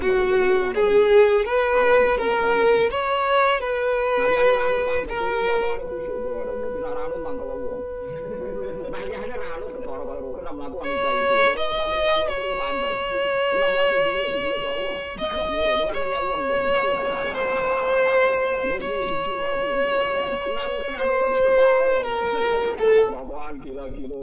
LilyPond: \new Staff \with { instrumentName = "violin" } { \time 4/4 \tempo 4 = 83 fis'4 gis'4 b'4 ais'4 | cis''4 b'2 ais'4 | b'1~ | b'2. cis''4 |
dis''4 cis''2.~ | cis''4 dis''4 cis''2 | c''2 cis''2~ | cis''4 c''4. ais'4 a'8 | }